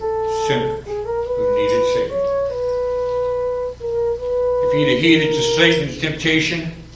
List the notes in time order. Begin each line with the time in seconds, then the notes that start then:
0.00 A4
0.86 G#4
1.05 A#4
1.25 B4
2.08 C#5
2.50 B4
3.80 A#4
4.18 B4
5.01 A#4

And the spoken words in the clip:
sinners who needed saving. If he'd have heeded to Satan's temptation,